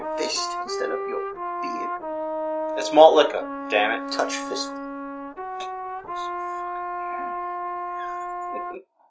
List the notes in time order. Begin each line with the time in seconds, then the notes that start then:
0.00 D#4
0.35 F4
0.66 G4
1.34 F4
2.00 D#4
3.38 C#4
5.36 F#4
6.06 F4